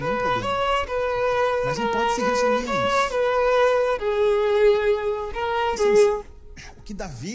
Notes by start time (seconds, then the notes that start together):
0.00 B4
0.42 C#5
0.87 B4
1.75 A#4
2.19 B4
2.66 C#5
3.10 B4
3.98 G#4
5.33 A#4
5.77 G#4